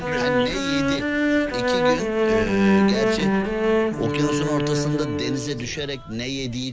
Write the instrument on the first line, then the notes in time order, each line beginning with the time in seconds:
cello
0.00 B3
0.53 C#4
0.99 D4
1.50 B3
1.98 A3
2.47 G3
2.93 A3
3.21 G3
3.45 A3
3.91 D3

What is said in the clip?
Ha ne yedi? İki gün e, gerçi okyanusun ortasında denize düşerek ne yediği